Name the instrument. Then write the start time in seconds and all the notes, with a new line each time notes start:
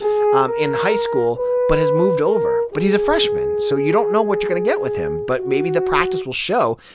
horn
0.00 G#4
0.45 A#4
1.36 B4
2.24 A#4
2.72 G#4
5.36 F#4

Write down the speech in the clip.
Um, in high school, but has moved over. But he's a freshman, so you don't know what you're going to get with him. But maybe the practice will show,